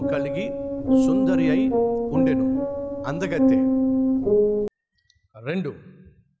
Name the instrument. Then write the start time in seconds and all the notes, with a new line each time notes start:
tuba
0.00 C#4
0.87 C4
1.71 A#3
2.13 C4
2.54 C#4
3.37 C4
4.24 G#3